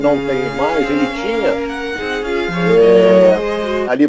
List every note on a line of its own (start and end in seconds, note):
0.00 0.57 C#3
0.00 1.94 C#4
0.00 1.14 G#4
0.00 1.67 F5
0.57 0.83 C#4
0.83 1.11 C4
1.11 1.94 A#3
1.11 1.97 A#4
1.68 2.24 F#5
1.94 2.22 D#4
1.94 2.52 G#4
2.01 2.22 C4
2.22 2.48 C#4
2.22 2.52 F4
2.22 2.79 F5
2.48 2.76 F3
2.48 2.80 G#4
2.48 3.33 C#5
2.80 3.34 F#3
2.80 3.34 A#4
2.80 3.88 D#5
3.33 3.88 G#3
3.33 3.62 G#4
3.33 3.88 C5
3.63 3.88 F#4